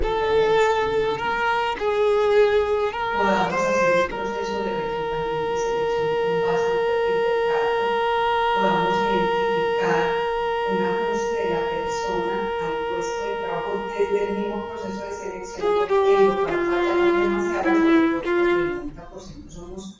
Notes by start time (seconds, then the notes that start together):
0.02 A4
1.17 A#4
1.78 G#4
2.92 A#4
3.50 C5
4.10 A#4
15.60 G#4
15.89 G4
16.49 F4
17.63 E4
18.24 F4